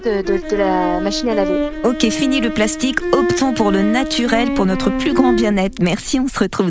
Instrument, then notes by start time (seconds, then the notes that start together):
viola
0.00 F#4
0.24 F4
0.42 D#4
1.29 D4
1.71 D#4
2.99 F4
3.42 D#4
4.24 C#4
4.68 C4
5.09 F4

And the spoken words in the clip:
de, la machine à laver. Ok, fini le plastique, optons pour le naturel pour notre plus grand bien-être. Merci, on se retrouve